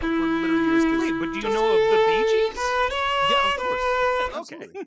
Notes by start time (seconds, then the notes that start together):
0.01 E4
1.43 A4
2.56 B4
2.90 C#5
3.57 B4